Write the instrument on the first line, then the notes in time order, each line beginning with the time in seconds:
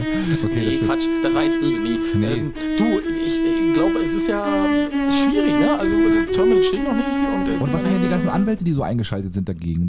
viola
0.00 D#4
0.23 E4
2.56 D#4
3.03 E4
4.44 D4
4.90 C#4
5.33 D4
5.81 E4
6.27 F#4
6.74 C#4
7.64 B3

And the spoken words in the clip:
Okay, das Nee, stimmt. Quatsch, das war jetzt böse. Nee. Nee. Ähm, du, ich, ich glaube, es ist ja schwierig, ne? Also, das Terminal steht noch nicht. Und, Und was sind denn die jetzt ganzen Anwälte, die so eingeschaltet sind dagegen?